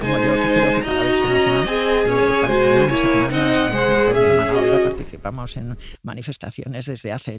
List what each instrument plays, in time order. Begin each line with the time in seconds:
0.00 cello G#3, viola D#4, violin C5 G#5
0.81 cello D#4, viola F#4, violin D#5 A#5
1.27 cello C#4
1.65 cello C4, viola G#4, violin G#5
2.06 cello C#4, violin C#5
2.47 cello G#3, viola F#4, violin C5
2.88 cello A#3, viola E4, violin C#5
3.29 cello C4, viola D#4, violin D#5 F#5
3.71 cello G#3, viola G#4, violin C5
4.11 cello C#4, violin G#4 E5
4.53 viola F#4, violin D#5